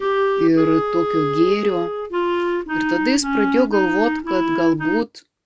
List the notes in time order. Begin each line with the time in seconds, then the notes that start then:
0.00 G4
0.54 G#4
2.10 F4
2.65 D#4
3.19 C#4
3.68 D#4
4.23 E4
4.76 D#4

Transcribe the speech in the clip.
ir tokio gėrio. Ir tada jis pradėjo galvot, kad galbūt